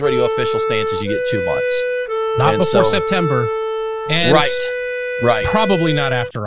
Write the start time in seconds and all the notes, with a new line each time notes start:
0.00 A4
1.04 B4
2.07 A4
4.20 B4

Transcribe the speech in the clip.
Radio official stance is you get two months. not and before so- September, and right. Right. probably not after